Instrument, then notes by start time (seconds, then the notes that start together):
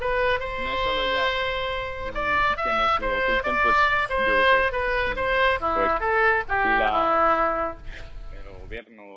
oboe
0.00 B4
0.39 C5
2.14 D5
2.56 E5
3.01 C5
3.43 D5
4.09 C5
4.72 B4
5.16 C5
5.60 E4
6.00 A4
6.48 G4
6.91 E4